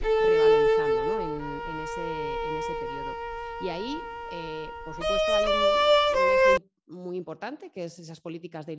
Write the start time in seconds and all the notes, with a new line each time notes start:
0.03 A4
1.38 A#4
5.00 D#5
5.45 D5
6.13 C5